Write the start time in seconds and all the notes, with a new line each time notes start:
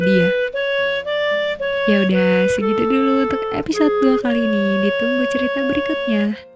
0.00 B4
0.53 C#5
1.04 D5
1.59 C#5
2.11 B4
2.60 A4
3.72 G#4
4.22 C#5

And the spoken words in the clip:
dia. Ya udah, segitu dulu untuk episode 2 kali ini. Ditunggu cerita berikutnya.